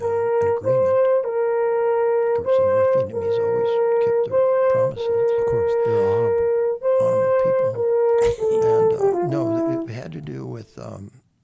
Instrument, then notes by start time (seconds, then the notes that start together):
horn
0.00 A#4
0.64 C5
1.23 A#4
2.45 C5
3.12 A#4
4.30 C5
4.96 A#4
6.81 C5
7.74 A#4
8.38 A4
8.98 G4
9.12 F4
9.28 E4